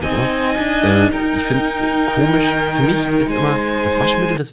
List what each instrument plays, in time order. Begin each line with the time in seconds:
0.00 cello C4, viola D#4, violin D#5 G#5
0.57 cello D4
1.10 cello D#4, violin A#4 G5
2.22 cello D#3
3.26 cello G#3, violin C5 G#5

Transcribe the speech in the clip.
wie auch immer. Äh, ich finde es komisch. Für mich ist immer das Waschmittel das